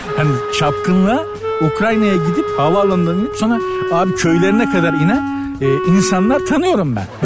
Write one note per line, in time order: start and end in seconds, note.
0.05 1.40 G#4
1.40 1.87 A4
1.88 3.50 G#4
3.50 4.21 F#4
4.24 5.61 C#4
5.61 6.55 F#4